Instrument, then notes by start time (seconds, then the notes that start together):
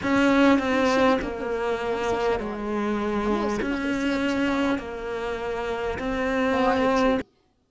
cello
0.03 C#4
0.58 C4
1.21 A#3
2.39 G#3
3.61 C#4
4.78 A#3
5.98 C4